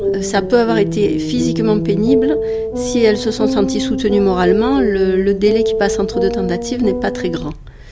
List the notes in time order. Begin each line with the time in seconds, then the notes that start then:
0.00 G3
0.35 F#3
0.66 E3
1.00 D#3
1.36 E3
2.05 A3
2.72 B3
3.37 C4
4.09 B3
4.42 A3
4.74 G3
5.45 A3
6.12 A#3
6.81 B3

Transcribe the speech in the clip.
Euh, ça peut avoir été physiquement pénible. Si elles se sont senties soutenues moralement, le, délai qui passe entre deux tentatives n'est pas très grand.